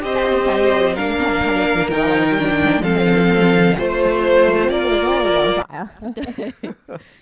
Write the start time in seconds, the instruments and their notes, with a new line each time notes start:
0.00 cello C4, viola G4, violin C5 D#5
0.94 cello A#3, viola D4, violin A#4 F5
1.90 cello D#3, viola D#4, violin G5
2.38 viola D4
2.80 cello F3, viola C4, violin A4 F5
3.76 cello A3, viola F4, violin C5
4.68 cello A#3, violin A#4 D5